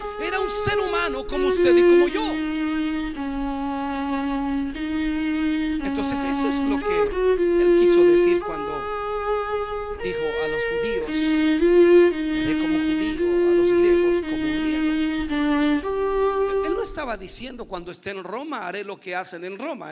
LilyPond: \new Staff \with { instrumentName = "viola" } { \time 4/4 \tempo 4 = 114 gis'2~ gis'8 fis'8 f'4 | dis'2 cis'2~ | cis'4 dis'2 cis'4~ | cis'4 gis'8 fis'8 f'2 |
gis'2. ais'4~ | ais'4 dis'4 f'4 dis'4~ | dis'4 f'2 dis'4~ | dis'4 d'4 g'2 | }